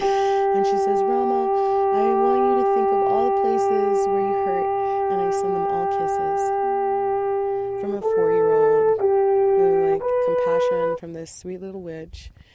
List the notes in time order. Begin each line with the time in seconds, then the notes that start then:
0.00 G4
8.01 A4
8.99 G4
10.00 B4